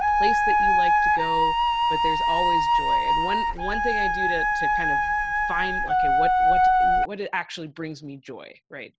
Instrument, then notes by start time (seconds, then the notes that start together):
flute
0.00 G#5
1.17 A#5
3.57 G#5
5.87 F#5